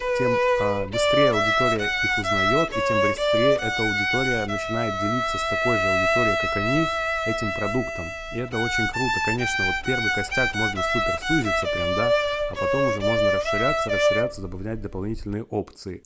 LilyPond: \new Staff \with { instrumentName = "violin" } { \time 4/4 \tempo 4 = 134 b'2 d''4 e''4 | fis''4 e''4 cis''4 d''4 | fis''2 e''2~ | e''1~ |
e''2. fis''4 | a''4 g''4 fis''4 g''8 fis''8 | e''4 fis''8 e''8 d''2 | cis''4 d''4 e''4 d''4 | }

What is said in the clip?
тем э, быстрее аудитория их узнает, и тем быстрее эта аудитория начинает делиться с такой же аудиторией, как они, этим продуктом. И это очень круто. Конечно, вот первый костяк можно супер сузиться прям, да, а потом уже можно расширяться, расширяться, добавлять дополнительные опции.